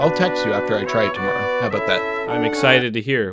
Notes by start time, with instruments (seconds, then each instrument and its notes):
0.00 tuba B3, trombone D4, horn F#4, trumpet B4
0.85 trombone E4, trumpet C#5
1.14 trombone F#4, horn B4, trumpet D5
1.70 tuba C#4, trombone E4, horn A4, trumpet E5
2.26 trombone D4, tuba D4, trumpet F#5
2.53 trombone C#4